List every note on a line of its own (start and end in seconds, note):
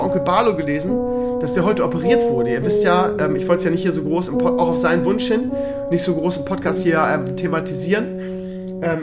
0.00 0.87 C#4
0.87 2.02 B3
2.02 2.60 A#3
2.61 3.16 G#3
3.16 4.31 F#3
4.32 5.48 B3
5.48 6.63 C#4
6.66 8.94 F#3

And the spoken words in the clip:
Onkel Barlo gelesen, dass der heute operiert wurde. Ihr wisst ja, ähm, ich wollte es ja nicht hier so groß, im auch auf seinen Wunsch hin, nicht so groß im Podcast hier ähm, thematisieren. Ähm,